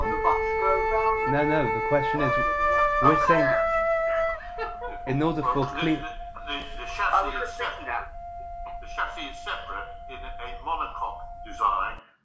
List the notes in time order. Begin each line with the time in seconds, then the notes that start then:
0.01 A4
2.18 D5
3.29 E5
4.36 F5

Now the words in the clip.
The bus go round. No, no, the question is, we're saying in order for Well, the, clean. the, the I chassis is separate. The chassis is separate in a, a monocoque design.